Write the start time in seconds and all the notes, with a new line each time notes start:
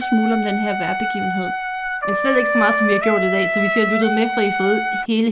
0.00 F#5
2.01 D5
3.01 E5
4.03 F#5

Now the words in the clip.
smule om den her værbegivenhed. Men slet ikke så meget, som vi har gjort i dag, så hvis I har lyttet med, så I fået hele